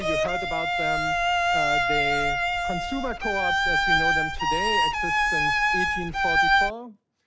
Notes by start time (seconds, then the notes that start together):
0.00 D#5
0.28 F5
3.20 G5
4.38 A#5
4.93 G#5
6.13 G5